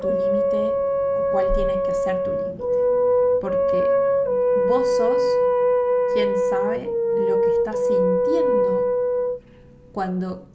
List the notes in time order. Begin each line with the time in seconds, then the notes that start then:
0.00 C#5
2.59 B4
3.43 C#5
4.26 B4
6.84 A#4
7.71 B4